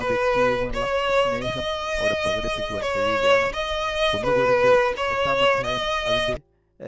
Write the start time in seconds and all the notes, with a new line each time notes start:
0.00 B4
0.73 C#5
1.41 D#5
2.81 C#5
3.53 D#5
4.23 B4
4.96 C#5
5.63 D#5